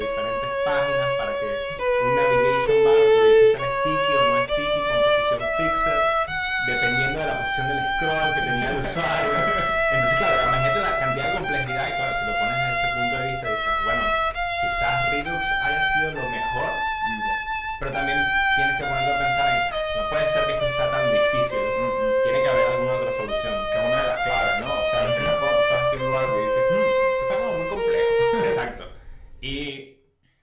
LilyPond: \new Staff \with { instrumentName = "violin" } { \time 4/4 \tempo 4 = 67 cis''2 b'4 a'4 | cis''4 d''4 e''4 fis''4 | g''2 e''2~ | e''8 f''16 g''16 f''2 e''4 |
f''4 g''4 a''2 | g''4 f''4 dis''4 d''4 | c''2 dis''4 f''8 dis''8 | d''4 c''2 ais'4 | }